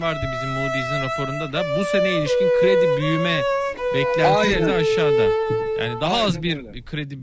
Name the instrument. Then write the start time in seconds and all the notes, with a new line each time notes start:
violin
0.00 E5
1.53 D5
2.25 B4
3.00 C#5
3.77 B4
4.53 A4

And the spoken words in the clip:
vardı bizim Moody's'in raporunda da bu seneye ilişkin kredi büyüme beklentileri de aşağıda. Yani daha az Aynen bir öyle. kredi